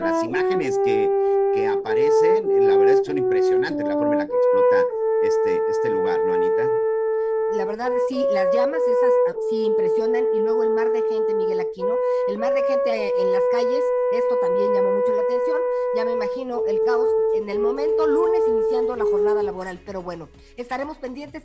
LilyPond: \new Staff \with { instrumentName = "horn" } { \time 4/4 \tempo 4 = 98 e'8 fis'8 g'2 a'4 | g'4 fis'4 d'4 b'4 | a'1~ | a'8. b'8 cis''4 b'4 a'8.~ |
a'2.~ a'16 b'8.~ | b'16 cis''4 b'2~ b'8.~ | b'2. a'4~ | a'8 gis'8 a'2 gis'4 | }